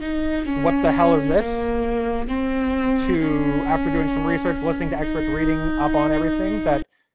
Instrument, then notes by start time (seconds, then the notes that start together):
viola
0.00 D#4
0.45 C#4
1.39 A#3
2.28 C4
3.19 C#4
5.01 D#4